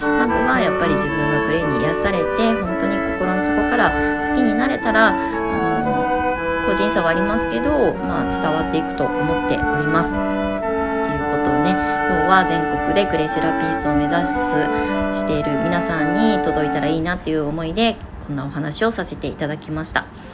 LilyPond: <<
  \new Staff \with { instrumentName = "flute" } { \time 4/4 \tempo 4 = 113 a'4 d''4 cis''4 d''4~ | d''4 e''4 fis''2~ | fis''4 a''4 gis''8 fis''4. | gis''2. fis''4~ |
fis''2. e''4~ | e''4 fis''2.~ | fis''4 g''4 fis''2 | e''2 fis''2 | }
  \new Staff \with { instrumentName = "oboe" } { \time 4/4 fis'8 g'8 a'2. | b'4 a'2.~ | a'2 cis''4 b'4~ | b'2. ais'4~ |
ais'4 b'4 fis'4 b'4 | a'1~ | a'2. b'4~ | b'4 a'2. | }
  \new Staff \with { instrumentName = "clarinet" } { \time 4/4 d'8 e'8 fis'4 e'4 fis'4 | g'4 e'4 d'2~ | d'4 e'2 dis'4 | e'2. cis'4~ |
cis'4 d'2. | cis'4 d'2.~ | d'4 e'4 d'2~ | d'4 cis'4 d'4 cis'4 | }
  \new Staff \with { instrumentName = "bassoon" } { \time 4/4 d8 e8 fis8 g8 a4 d4 | b4 cis'4 d'4 d4 | d'4 cis'4 a4 b4 | e2. fis4~ |
fis4 b4 a4 g4 | a4 d2. | d'4 cis'4 d'8 cis'8 b8 a8 | g4 a4 d2 | }
>>